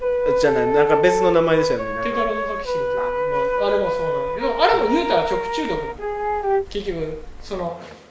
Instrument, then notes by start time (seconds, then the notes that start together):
flute
0.00 B4
0.44 A4
1.33 B4
1.77 C#5
2.65 B4
4.39 A#4
5.98 G#4
6.42 G4